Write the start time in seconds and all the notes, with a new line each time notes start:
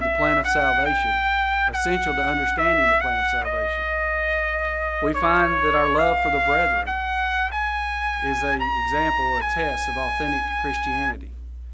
0.00 E5
0.44 F#5
0.85 G5
1.73 F#5
2.58 E5
3.00 F#5
3.44 D#5
5.14 C#5
5.98 F5
6.86 F#5
7.51 G#5
8.59 A#5
9.41 G#5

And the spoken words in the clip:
the plan of salvation essential to understanding the plan of salvation. We find that our love for the brethren is a example or a test of authentic Christianity.